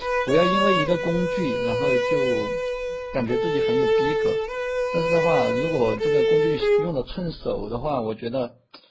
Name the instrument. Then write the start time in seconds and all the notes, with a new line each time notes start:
violin
0.00 B4
0.28 C#5
0.86 B4
3.27 A4
4.47 B4
5.98 A4
6.59 G#4